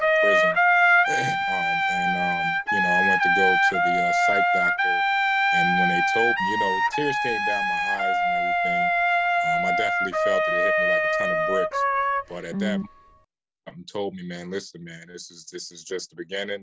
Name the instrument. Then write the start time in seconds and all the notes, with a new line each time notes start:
trumpet
0.00 D#5
0.55 F5
1.04 G5
2.66 G#5
3.19 G5
3.72 F5
4.77 G5
6.36 A#5
6.92 G#5
7.98 F5
10.12 D#5
11.72 C#5